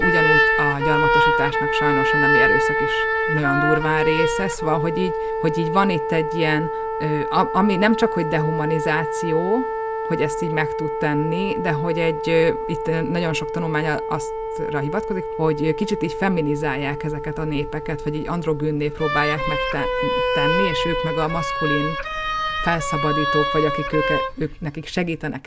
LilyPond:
\new Staff \with { instrumentName = "oboe" } { \time 4/4 \tempo 4 = 79 a'4 ais'4 a'2~ | a'8 f'8 ais'4 a'2~ | a'1~ | a'1~ |
a'1~ | a'1~ | a'4 d''8 c''8 b'2 | cis''4 dis''4 cis''4. c''8 | }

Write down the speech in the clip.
ugyanúgy a gyarmatosításnak sajnos a nemi erőszak is nagyon durván része, szóval, hogy így, hogy így van itt egy ilyen, ami nem csak, hogy dehumanizáció, hogy ezt így meg tud tenni, de hogy egy, itt nagyon sok tanulmány azt hivatkozik, hogy kicsit így feminizálják ezeket a népeket, vagy így androgynné próbálják megtenni, és ők meg a maszkulin felszabadítók, vagy akik ők, ők nekik segítenek